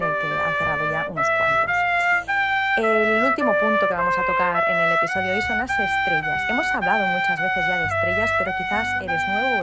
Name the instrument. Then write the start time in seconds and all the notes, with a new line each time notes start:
trumpet
0.00 D5
1.16 E5
1.67 F5
2.27 G5
2.82 E5
3.39 D5
3.97 C5
4.53 E5
5.08 F#5
5.68 G5
6.22 F#5
6.80 G5
7.37 F#5
7.90 E5
8.45 F#5
9.07 G5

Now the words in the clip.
el que han cerrado ya unos cuantos. El último punto que vamos a tocar en el episodio hoy son las estrellas. Hemos hablado muchas veces ya de estrellas, pero quizás eres nuevo o